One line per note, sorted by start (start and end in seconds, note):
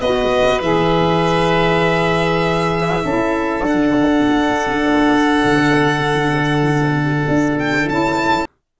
0.00 0.61 B3
0.00 0.62 F#4
0.00 3.03 B4
0.00 0.61 D#5
0.61 3.03 E3
0.61 3.05 G#4
0.61 3.65 E5
3.04 3.60 C#4
3.04 3.64 E4
3.04 8.45 A4
3.60 5.42 D4
3.60 7.88 D4
3.60 7.58 F#5
5.44 7.26 D3
7.28 7.88 D4
7.58 7.88 G5
7.88 8.45 C#4
7.88 8.45 E4
7.88 8.45 A5